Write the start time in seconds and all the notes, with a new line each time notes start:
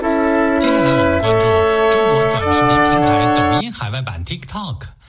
0.00 C#4 E4 A4 E5
0.62 B4
1.21 A3 A4 C#5
2.40 D4 D5 F#5
3.00 C#5